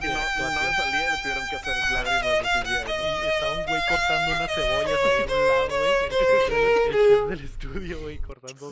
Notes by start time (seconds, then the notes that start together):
0.00 G5
1.63 F#5
2.05 F5
2.22 D#5
2.43 F5
2.64 F#5
2.86 D#5
3.66 F5
4.48 D#5
4.86 C#5
5.28 C5
5.69 C#5
6.10 C5
6.49 A#4
6.92 G#4